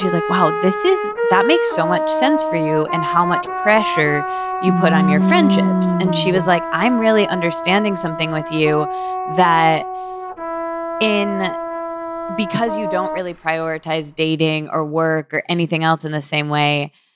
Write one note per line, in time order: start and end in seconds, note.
0.00 1.15 G#4
1.15 1.71 A#4
1.71 2.86 D#4
2.87 3.44 F4
3.45 3.74 F#4
3.75 4.04 F4
4.04 5.18 F#4
5.18 6.05 E4
6.05 6.34 D#4
6.36 8.64 E4
8.64 10.36 F#4
10.36 12.66 E4
12.66 13.23 D#4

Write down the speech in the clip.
She's like wow this is that makes so much sense for you and how much pressure you put on your friendships. And she was Mm. like i'm really understanding something with you that in because you don't really prioritize dating or work or anything else in the same way